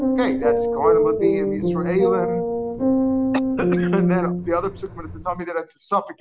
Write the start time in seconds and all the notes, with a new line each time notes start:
0.00 C4
0.42 A#3
0.81 A3
1.19 G3
1.62 F3
1.98 A#3
2.79 C4
3.60 F3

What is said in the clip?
Okay, that's Kohanim Levim Yisraelim. and then the other psukim to tell me that it's a suffix.